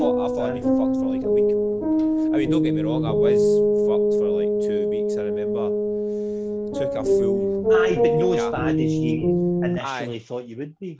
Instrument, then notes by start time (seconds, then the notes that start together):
tuba
0.00 B3
0.63 C4
1.22 G#3
1.81 D#4
2.45 D#3
3.07 G#3
6.72 C#4
7.03 G3
7.63 A3
7.95 A#3
8.57 D#3
9.21 F3